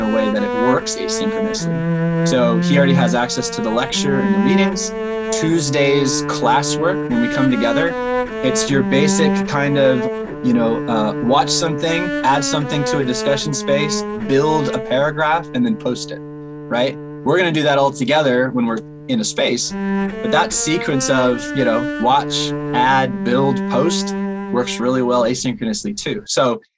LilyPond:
\new Staff \with { instrumentName = "cello" } { \time 4/4 \tempo 4 = 76 c'8 b8 a4 e4 f4 | ais4 g4 a4 d4~ | d4 d'8 cis'8 b8 a8 g4 | a4 d2 d'8 cis'8 |
b8 a8 gis4 a4 d4~ | d1~ | d4 g8 a8 ais8 c'8 d'4 | d4 g2. | }